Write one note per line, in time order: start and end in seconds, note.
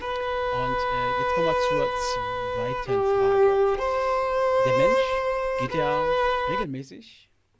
0.00 2.85 B4
2.85 3.78 G4
3.78 5.68 C5
5.70 6.65 B4